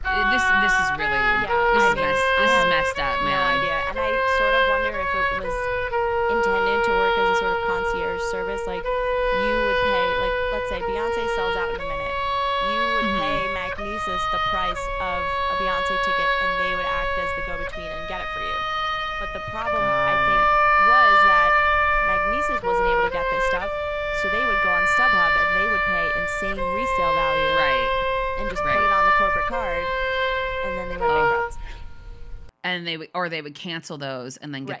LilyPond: \new Staff \with { instrumentName = "oboe" } { \time 4/4 \tempo 4 = 61 fis'4 gis'8 ais'8 c''4 cis''4 | c''4 cis''8 b'8 ais'2~ | ais'4 b'2 ais'4 | cis''2 dis''4 cis''4~ |
cis''2 dis''2 | d''2. ais'8 c''8 | d''2. c''4~ | c''4 d''4 c''4. ais'8 | }